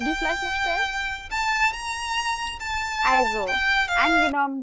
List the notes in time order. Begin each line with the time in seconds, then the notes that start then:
0.00 G5
1.31 A5
1.73 A#5
2.59 A5
3.47 G5
3.88 F5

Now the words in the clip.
die vielleicht noch stellen? Also, angenommen,